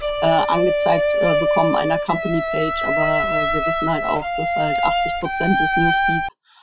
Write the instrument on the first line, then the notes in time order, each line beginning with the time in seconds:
violin
0.00 D5
2.08 E5
4.21 F5
5.23 G5